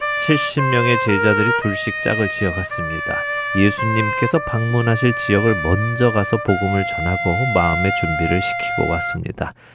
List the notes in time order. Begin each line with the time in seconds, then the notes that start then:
0.00 D5
0.57 C5
1.08 A#4
1.61 D#5
2.70 D5
3.78 C5
4.34 D5
6.47 F5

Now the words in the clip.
70명의 제자들이 둘씩 짝을 지어 갔습니다. 예수님께서 방문하실 지역을 먼저 가서 복음을 전하고 마음의 준비를 시키고 왔습니다.